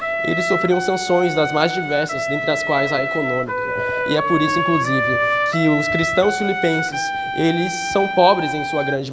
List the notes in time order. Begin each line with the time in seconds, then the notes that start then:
0.00 E5
0.71 F#5
2.08 E5
3.47 B4
4.16 C#5
4.84 D5
5.52 E5
6.22 F#5
6.92 G5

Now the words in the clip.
eles sofriam sanções das mais diversas, dentre as quais a econômica. E é por isso, inclusive, que os cristãos filipenses, eles são pobres em sua grande